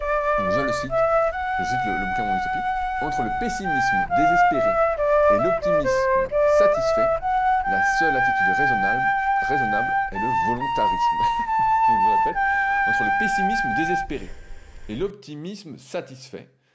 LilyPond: \new Staff \with { instrumentName = "flute" } { \time 4/4 \tempo 4 = 136 d''2 e''4 fis''4~ | fis''1~ | fis''16 g''4 f''4 e''4 d''8.~ | d''16 e''8 d''8 c''4 d''4 e''8.~ |
e''16 fis''4 g''2~ g''8.~ | g''2. a''4 | ais''2 a''2 | g''1 | }